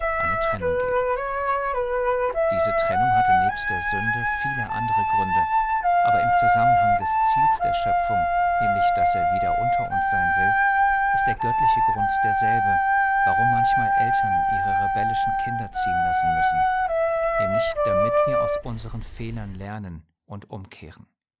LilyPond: \new Staff \with { instrumentName = "flute" } { \time 4/4 \tempo 4 = 103 e''4 b'4 cis''4 b'4 | e''4 fis''4 gis''2 | a''2 f''2 | a''4 f''2.~ |
f''4 g''2~ g''8 a''8~ | a''8 g''2.~ g''8~ | g''2. fis''4~ | fis''4 e''4. d''4. | }